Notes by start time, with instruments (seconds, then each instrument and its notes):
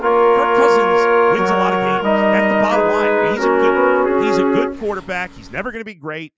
0.00 bassoon A#3, trombone F4, clarinet A#4, trumpet C#5
1.37 bassoon F#3, trombone F#4
2.00 bassoon G3, trombone D#4, trumpet D#5
2.71 bassoon G#3, clarinet G#4, trumpet B4
3.36 bassoon A#3, trombone C#4, clarinet F#4, trumpet A#4
3.73 bassoon B3
4.04 bassoon C#4, trumpet G#4